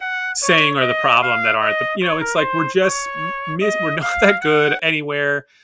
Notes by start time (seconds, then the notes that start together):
0.00 F#5
0.41 C#5
0.79 D#5
1.21 F5
1.60 D#5
2.01 C#5
2.20 A#4
2.37 C5
2.80 C#5
3.60 D#5
4.01 F5
4.40 F#5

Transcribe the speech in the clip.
saying are the problem that aren't the you know it's like we're just miss we're not that good anywhere